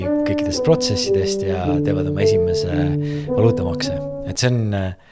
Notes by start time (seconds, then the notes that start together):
0.00 D4
0.54 B3
1.05 G3
1.64 D3
2.18 A3
2.69 D3
3.28 B3
3.83 C#4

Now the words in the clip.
kõikidest protsessidest ja teevad oma esimese valuutamakse, et see on